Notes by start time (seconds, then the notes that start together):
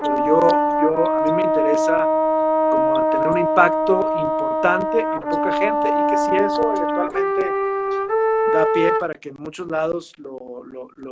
0.00 D4
0.92 D#4
5.21 D4
7.13 G4
8.08 A4